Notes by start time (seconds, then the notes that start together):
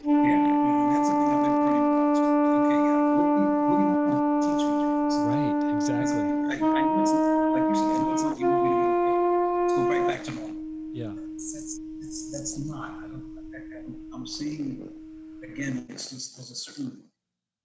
0.00 D4
6.57 D#4
8.36 F4
10.13 D#4